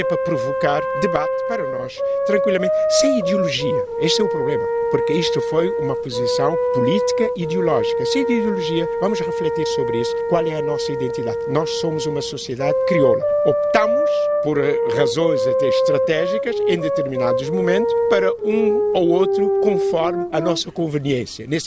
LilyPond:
\new Staff \with { instrumentName = "horn" } { \time 4/4 \tempo 4 = 93 c''2. cis''4 | dis''4 cis''8 b'8 ais'2~ | ais'4. b'2 ais'8~ | ais'1~ |
ais'2.~ ais'8 c''8~ | c''8 d''2 ais'4 c''8~ | c''4 cis''8 gis'8 cis''8 c''8 ais'4~ | ais'8 gis'4 g'4. f'8 e'8 | }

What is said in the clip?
é para provocar debate para nós, tranquilamente, sem ideologia. Este é o problema porque isto foi uma posição política ideológica. Sem ideologia, vamos refletir sobre isso. Qual é a nossa identidade? Nós somos uma sociedade crioula. Optamos por razões até estratégicas em determinados momentos para um ou outro conforme a nossa conveniência, nesse